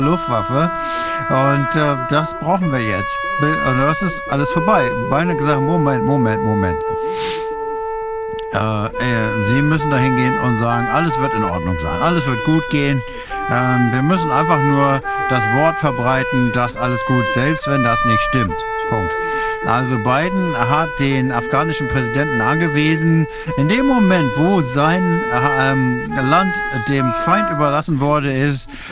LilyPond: \new Staff \with { instrumentName = "oboe" } { \time 4/4 \tempo 4 = 69 e'2. cis''4~ | cis''4 b'4 a'2~ | a'2~ a'16 b'4 a'8.~ | a'16 g'8 a'8 b'2 g'8.~ |
g'16 a'4 g'4 b'4 c''8.~ | c''16 d''4 a'2 b'8.~ | b'16 a'2~ a'8. b'4~ | b'8 a'4. gis'4 e'4 | }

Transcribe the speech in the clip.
Luftwaffe. Und äh, das brauchen wir jetzt. Und das ist alles vorbei. Beide gesagt, Moment, Moment, Moment. Äh, äh, Sie müssen dahin gehen und sagen, alles wird in Ordnung sein, alles wird gut gehen. Ähm, wir müssen einfach nur das Wort verbreiten, dass alles gut, selbst wenn das nicht stimmt. Punkt. Also Biden hat den afghanischen Präsidenten angewiesen, in dem Moment, wo sein ähm, Land dem Feind überlassen wurde, ist,